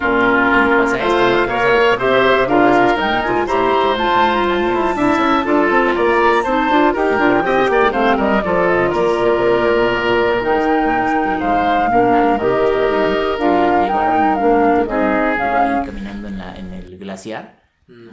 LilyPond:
<<
  \new Staff \with { instrumentName = "flute" } { \time 4/4 \tempo 4 = 121 ais'2 f''2 | e''4 f''4 g''8 gis''8 ais''4 | a''8. ais''16 a''2. | ais''4 a''4 g''2 |
f''8 dis''8 d''8 dis''8 d''2~ | d''4 g''2 f''4~ | f''4 dis''2 f''4 | g''4 f''4 dis''4 f''4 | }
  \new Staff \with { instrumentName = "oboe" } { \time 4/4 f'2 c''4 cis''4 | c''4 ais'2 c''4~ | c''2 e''4 a'4 | d''4 c''4 ais'4 dis''8 d''8 |
c''8 ais'8 a'4 ais'2~ | ais'2. c''4 | ais'1~ | ais'2 gis'2 | }
  \new Staff \with { instrumentName = "clarinet" } { \time 4/4 cis'2 f'4 ais'4 | g'4 f'4 dis'8 f'8 g'4 | f'2 e'4 f'4~ | f'4 dis'8 f'8 g'8 f'8 g'4 |
c'4 f'2.~ | f'4 dis'2. | d'4 g'2 f'4 | dis'4 d'4 dis'4 cis'4 | }
  \new Staff \with { instrumentName = "bassoon" } { \time 4/4 ais,4 ais4 a4 ais4 | c'4 d'4 dis'4 e'4 | f'4. e'8 d'8 cis'8 d'8 c'8 | ais4 c'8 d'8 dis'8 d'8 c'8 ais8 |
a8 g8 f4 ais2 | ais,4 dis2 gis4 | ais4 dis4 dis'4 d'4 | dis'4 ais4 c'4 cis'4 | }
>>